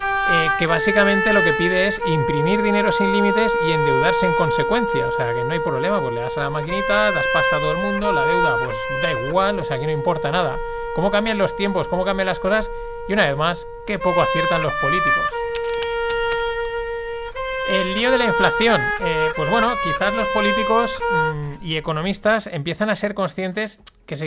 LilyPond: \new Staff \with { instrumentName = "oboe" } { \time 4/4 \tempo 4 = 90 g'4 a'2 ais'4~ | ais'1~ | ais'2 c''2 | ais'4 c''4 ais'2~ |
ais'1~ | ais'4 c''4 d''4 ais'4~ | ais'2 c''4 ais'4 | gis'8 ais'8 c''8 cis''8 c''4. ais'8 | }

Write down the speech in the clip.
eh, que básicamente lo que pide es imprimir dinero sin límites y endeudarse en consecuencia. O sea, que no hay problema, pues le das a la maquinita, das pasta a todo el mundo, la deuda, pues da igual, o sea, que no importa nada. ¿Cómo cambian los tiempos? ¿Cómo cambian las cosas? Y una vez más, qué poco aciertan los políticos. El lío de la inflación. Eh, pues bueno, quizás los políticos mmm, y economistas empiezan a ser conscientes que se